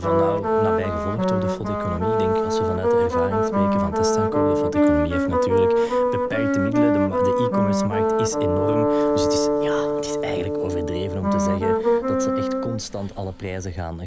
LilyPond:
\new Staff \with { instrumentName = "bassoon" } { \time 4/4 \tempo 4 = 150 e4 a4 gis4 fis4 | gis4 a2 ais8. b16~ | b16 a8 g4 a4 d4 d'16~ | d'8. cis'8 b8 ais4 b4 cis'16~ |
cis'8. d'4 b4 g4 a16~ | a8. d2.~ d16~ | d1 | g4 a8 ais8 c'2 | }